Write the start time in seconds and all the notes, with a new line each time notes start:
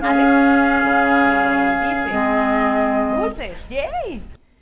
0.00 C#4 G#4 F5
0.83 C#3
2.09 G#3 C4 D#5